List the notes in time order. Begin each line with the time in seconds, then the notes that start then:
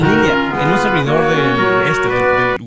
0.00 D#3 D#4 F#4 A#4
0.26 C#4 F4
0.50 G#3 B3 B4
1.04 A#3 F#4 C#5
1.32 C#4
1.56 F#3 F#4 A#4
2.08 B3 B4 D5